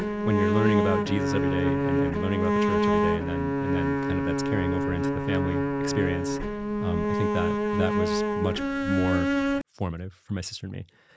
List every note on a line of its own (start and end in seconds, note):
0.00 1.05 G#3
1.05 2.12 C#3
2.12 3.19 G#3
3.19 6.40 C#3
6.41 8.56 G#3
8.57 9.61 C#4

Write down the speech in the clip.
when you're learning about Jesus every day and, and learning about the church every day, and then and then kind of that's carrying over into the family experience, um, I think that that was much more formative for my sister and me.